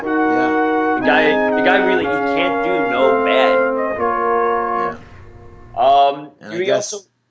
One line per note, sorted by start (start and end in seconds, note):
0.00 0.99 D#4
0.00 1.00 F#4
0.00 0.98 A#4
0.00 1.01 F#5
1.00 2.00 C4
1.00 1.99 D#4
1.00 2.45 G#4
1.00 1.50 G#5
1.51 2.00 F#5
2.00 2.98 C#4
2.00 2.96 C#4
2.00 3.75 F5
2.45 2.94 A#4
2.96 3.96 A3
2.96 3.94 C4
2.96 3.98 C5
3.76 3.99 D#5
3.95 4.95 A#3
3.95 4.93 F4
3.95 4.97 A#4
3.95 4.98 C#5